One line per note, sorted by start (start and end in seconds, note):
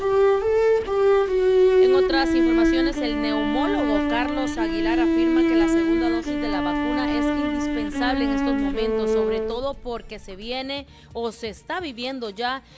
0.00 0.41 G4
0.41 0.83 A4
0.86 1.27 G4
1.27 2.09 F#4
2.09 2.92 E4
2.94 4.56 D4
4.56 6.23 E4
6.25 7.91 D4
7.92 8.73 C#4
8.73 9.57 A3